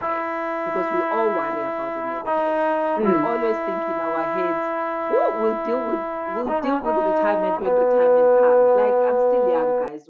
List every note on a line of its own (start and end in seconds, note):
0.01 2.25 E4
2.25 3.01 D#4
3.04 6.46 E4
6.48 6.62 D#4
6.62 6.81 C#4
6.85 7.61 D#4
7.63 9.88 B3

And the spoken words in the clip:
pay. Because we all worry about the net pay. We Mm. always think in our heads oh we'll deal with we'll deal with retirement when retirement comes. Like i'm still young guys.